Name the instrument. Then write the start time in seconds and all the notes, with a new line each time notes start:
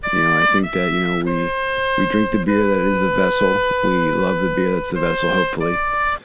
oboe
0.03 D5
0.62 E5
1.25 C5
2.47 B4
4.94 C5
5.60 D5